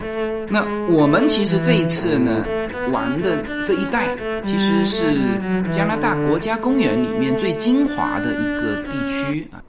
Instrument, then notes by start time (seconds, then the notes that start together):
cello
0.00 A3
0.49 G#3
0.99 A3
1.46 E3
1.99 A2
2.44 A3
2.73 B3
2.94 C#4
3.20 A3
3.46 D4
3.70 C#4
3.93 B3
4.18 A3
4.42 G3
4.91 A3
5.16 G3
5.40 F#3
5.66 E3
5.90 D3
6.40 A3
7.86 D4
8.85 C#4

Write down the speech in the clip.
那我们其实这一次呢玩的这一带，其实是加拿大国家公园里面最精华的一个地区啊。